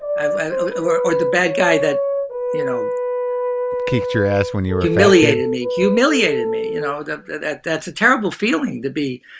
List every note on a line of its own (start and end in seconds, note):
0.00 0.47 D5
0.49 0.70 C5
0.70 1.40 B4
1.42 2.29 C#5
2.29 4.62 B4
4.67 5.60 A4
5.60 6.04 B4
6.04 6.97 A4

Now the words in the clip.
I, I, or, or the bad guy that, you know, kicked your ass when you were a humiliated me, humiliated me. You know, that, that, that's a terrible feeling to be